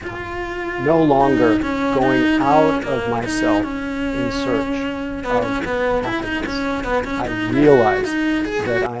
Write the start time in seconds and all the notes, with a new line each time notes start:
0.03 F4
1.21 D#4
1.61 C#4
2.02 D#4
2.41 C#4
2.82 A#3
3.24 D#4
3.63 C#4
5.24 B3
5.42 C#4
5.64 B3
6.04 E4
6.23 D#4
6.45 C#4
6.84 B3
7.04 C#4
7.27 D#4
7.53 E4
7.65 F#4
8.04 D#4
8.45 G#4
8.66 F#4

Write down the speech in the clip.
come. No longer going out of myself in search of happiness. I've realized that I